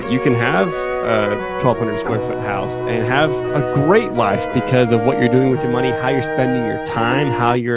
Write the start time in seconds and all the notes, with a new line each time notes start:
0.00 A#3 F#4 C#5
0.69 B3 D#5
1.04 B4
1.37 F#3 C#5
1.72 E4 A#4
2.05 B2 D#4 F#4 B4
3.42 B3 D#5
4.14 A#3 B4 F5
4.52 G#3
4.83 A#3 D4 A#4
5.51 D#3 D#4 G5
6.87 F4 A#5
6.94 D4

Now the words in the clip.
you can have a 1200 square foot house and have a great life because of what you're doing with your money how you're spending your time how you're